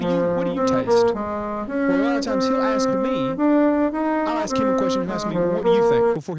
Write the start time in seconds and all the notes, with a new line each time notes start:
0.00 F3
0.55 C4
0.86 A#3
1.13 G#3
1.66 C#4
2.26 C4
3.36 D4
3.92 D#4
4.48 C4
5.07 G#3
5.32 F3
5.62 A#3